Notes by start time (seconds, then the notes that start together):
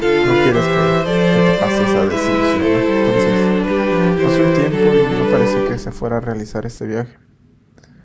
0.00 D3 F4 A4 F5
0.28 B4
0.51 E3 G4 C5 E5
1.05 F3 A4 D5
1.57 G3 G4
2.07 G#3 E4 B4 E5
2.59 A3 A4 C5
2.87 G3
3.13 F#3 D4
3.62 G4 B4
3.68 G3
3.91 F3
4.16 E3 E4 C5
4.70 F#3 D4 A4
4.98 D3
5.09 F#3
5.22 G3 B4
5.49 G4